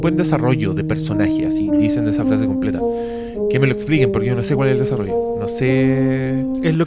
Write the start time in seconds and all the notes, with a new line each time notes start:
0.00 D#3
1.10 D#4
1.67 D4
2.22 C4
2.78 A#3
3.34 G#3
3.95 G3
4.50 G#3
5.07 A#3
5.67 C4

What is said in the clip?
buen desarrollo de personaje, así dicen esa frase completa. Que me lo expliquen, porque yo no sé cuál es el desarrollo. No sé. Es lo